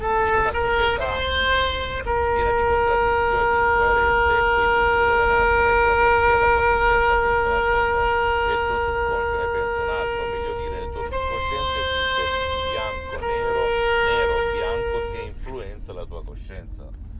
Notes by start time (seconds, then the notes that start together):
0.00 A4
0.53 A#4
1.00 C5
2.05 A#4
11.11 C5
13.20 A#4